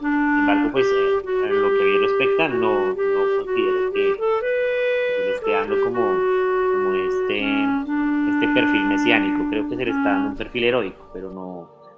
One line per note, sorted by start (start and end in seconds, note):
0.00 0.72 D4
0.72 1.22 G4
1.23 1.47 F#4
1.47 2.46 G4
2.46 2.95 F#4
2.95 3.43 G4
3.43 3.91 F#4
3.91 4.15 G4
4.18 4.41 A4
4.41 5.40 B4
5.41 5.66 A4
5.67 5.91 G4
5.91 7.37 F#4
7.37 7.84 C#4
7.84 9.81 D4
9.84 10.33 C#4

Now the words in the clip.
Sin embargo, pues eh, en lo que a mí respecta, no, no considero que se le esté dando como, como este, este perfil mesiánico. Creo que se le está dando un perfil heroico, pero no,